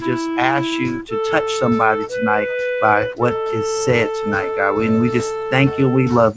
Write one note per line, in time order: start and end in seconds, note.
0.00 1.03 E4
1.08 2.09 A4
2.09 3.14 B4
3.18 6.32 A4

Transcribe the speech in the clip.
just ask you to touch somebody tonight by what is said tonight, God. And we just thank you. We love